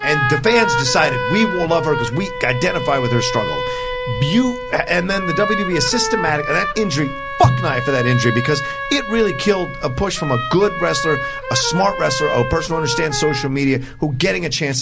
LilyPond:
\new Staff \with { instrumentName = "oboe" } { \time 4/4 \tempo 4 = 142 gis'4 ais'4 b'2 | ais'4 b'2.~ | b'1 | cis''4. b'8 a'4 d''4 |
cis''1~ | cis''1 | dis''4 cis''2 c''8 ais'8 | c''2 ais'4 gis'4 | }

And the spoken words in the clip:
And the fans decided we will love her because we identify with her struggle. You and then the WWE is systematic. That injury, fuck knife for that injury because it really killed a push from a good wrestler, a smart wrestler, a person who understands social media, who getting a chance